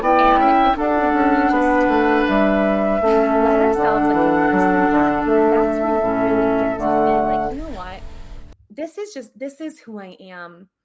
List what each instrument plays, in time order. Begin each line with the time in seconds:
0.00 bassoon B3, clarinet E4, oboe D5, flute G5
0.36 bassoon C#4, oboe E5
0.74 clarinet D4, bassoon D4, oboe A4, flute F#5
1.13 bassoon C#4
1.50 bassoon B3, oboe B4
1.88 bassoon A3
2.26 bassoon G3, flute E5
3.00 bassoon A3, clarinet C#4, oboe A4
3.73 bassoon D3, clarinet D4, flute F#5
4.12 bassoon E3
4.51 bassoon F#3
4.90 bassoon D3
5.25 bassoon A3, flute E5
6.00 bassoon A2, clarinet C#4
6.75 bassoon D3, clarinet A3, flute F#5